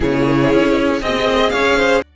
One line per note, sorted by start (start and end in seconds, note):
0.00 0.52 C#3
0.00 1.02 E4
0.00 1.02 G#4
0.00 1.01 C#5
0.52 1.01 C#4
1.01 1.52 C4
1.01 2.02 G#4
1.01 1.49 D#5
1.01 1.53 D#5
1.49 2.02 C#4
1.49 1.76 C#5
1.49 2.00 F5
1.76 2.02 C5